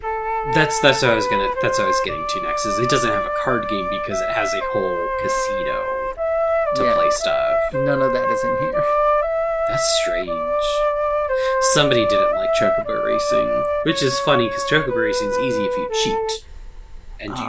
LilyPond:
\new Staff \with { instrumentName = "flute" } { \time 4/4 \tempo 4 = 117 a'2 b'4 c''4 | d''1 | e''4 c''2. | e''4 d''4 e''4 c''4~ |
c''4 d''4 e''2 | d''2 c''4 d''4 | e''4 d''2 cis''4~ | cis''4 b'2 a'4 | }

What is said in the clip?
That's that's what I was gonna. That's what I was getting to next. Is it doesn't have a card game because it has a whole casino to Yeah. play stuff. None of that is in here. That's strange. Somebody didn't like Chocobo Racing, which is funny because Chocobo Racing is easy if you cheat, and Ah.